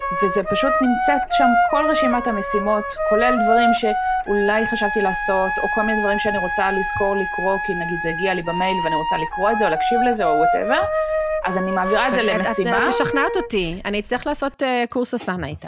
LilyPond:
\new Staff \with { instrumentName = "flute" } { \time 4/4 \tempo 4 = 142 cis''4 dis''4 fis''4 f''4 | dis''4 cis''2 dis''4 | f''4 fis''4 gis''2~ | gis''1~ |
gis''1 | ais''2 gis''4 fis''4 | f''4 dis''2 cis''4~ | cis''2 ais'2 | }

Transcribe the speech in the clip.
וזה פשוט נמצאת שם כל רשימת המשימות, כולל דברים שאולי חשבתי לעשות, או כל מיני דברים שאני רוצה לזכור לקרוא, כי נגיד זה הגיע לי במייל ואני רוצה לקרוא את זה, או להקשיב לזה, או whatever. אז אני מעבירה את זה למשימה. את משכנעת אותי, אני אצטרך לעשות אה, קורס אסנה איתך.